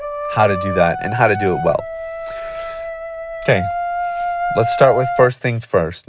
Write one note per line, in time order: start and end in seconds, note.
0.00 0.87 D5
0.87 1.75 F#5
1.76 3.53 E5
3.53 5.27 F5